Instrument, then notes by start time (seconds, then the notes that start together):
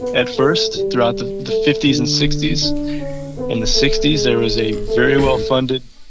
tuba
0.00 B3
0.35 A3
0.74 G3
1.47 A3
1.87 D3
2.61 D4
2.98 C#4
3.37 B3
3.73 A3
4.11 G#3
4.87 A3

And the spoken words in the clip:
at first throughout the, the 50s and 60s. In the 60s, there was a very well funded